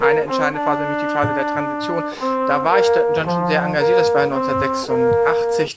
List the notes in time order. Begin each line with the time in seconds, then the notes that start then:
0.00 A#3
0.28 C4
0.53 D4
2.19 C4
2.69 A#3
3.25 F3
3.77 A#3
4.32 C4
4.86 A#3